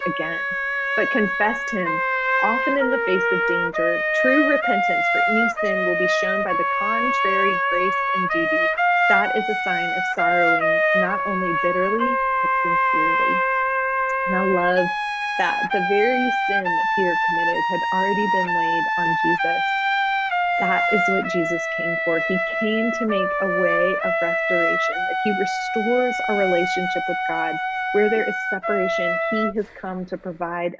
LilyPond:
\new Staff \with { instrumentName = "trumpet" } { \time 4/4 \tempo 4 = 65 cis''2 c''4 ais'4 | dis''4 f''4 dis''4 cis''4~ | cis''4 dis''8 f''8 fis''4 f''8 dis''8 | cis''4 c''2. |
gis''4 g''4 a''4 ais''4 | a''4 g''4 f''4 e''4~ | e''4 d''4 e''4 fis''4~ | fis''2. e''4 | }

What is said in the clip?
again, but confessed him often in the face of danger. True repentance for any sin will be shown by the contrary grace and duty. That is a sign of sorrowing, not only bitterly, but sincerely. And I love that the very sin that Peter committed had already been laid on Jesus. That is what Jesus came for. He came to make a way of restoration, that he restores our relationship with God. Where there is separation, he has come to provide